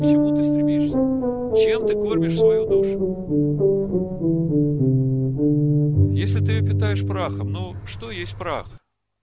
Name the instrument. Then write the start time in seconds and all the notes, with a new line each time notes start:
tuba
0.00 D4
0.92 C4
1.20 B3
1.50 A3
1.81 G#3
2.10 E3
2.37 A3
2.68 G3
2.98 F#3
3.28 D3
3.58 G3
3.92 F#3
4.20 E3
4.48 D3
4.77 C3
5.36 D3
5.94 G2